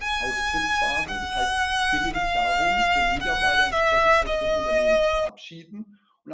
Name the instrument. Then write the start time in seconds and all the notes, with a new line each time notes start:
violin
0.00 G#5
1.08 F#5
2.13 F5
3.20 F#5
3.71 E5
4.26 D#5